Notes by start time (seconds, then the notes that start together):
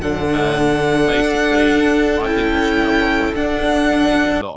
0.00 D3 D4 A4 F#5
1.10 D4
2.20 C#4 E4 G5
3.34 D4 F#5